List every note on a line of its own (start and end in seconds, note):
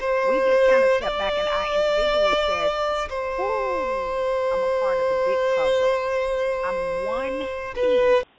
0.00 1.01 C5
1.01 3.08 D5
3.09 7.74 C5
7.75 8.23 B4